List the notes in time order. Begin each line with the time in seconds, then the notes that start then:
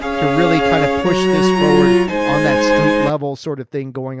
0.00 C#4 G#4 C#5 F5
1.03 F#3 F#4 A#5
1.56 F4
2.06 G#3 D#4 C5 G#5